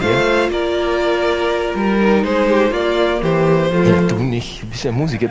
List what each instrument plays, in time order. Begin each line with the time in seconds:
0.00 cello A3, viola F4, violin C5 F5
0.49 cello A#3, violin A#4 D5
1.74 cello G3, violin A#4
2.00 viola D#4
2.23 cello G#3, violin G#4 C5
2.49 violin G4
2.70 cello A#3, viola A#3, violin F4 D5
3.22 cello E3, violin G4 C5
3.70 cello F3, viola A3, violin F4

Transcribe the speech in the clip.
ihr? Ja, du nicht, du bist ja Musiker.